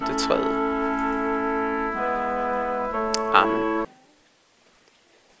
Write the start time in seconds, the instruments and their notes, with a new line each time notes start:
0.00 bassoon A3, clarinet C#4, oboe E4, flute A4
1.93 bassoon G#3, clarinet B3, flute B4
2.90 clarinet A3, bassoon A3, flute C#5
3.39 clarinet E4